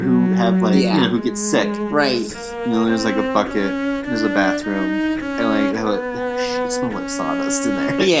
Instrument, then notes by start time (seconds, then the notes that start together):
cello
0.00 F#3
1.14 G#3
2.33 A#3
2.87 C4
3.47 C#4
4.04 D4
4.62 D#4
5.20 C#4
5.75 B3
6.92 C#4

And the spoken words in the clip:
who have like Yeah. you know who get sick. right. You know, there's like a bucket, there's a bathroom, and like they have a, they have a sh- it smells like sawdust in there. Yeah.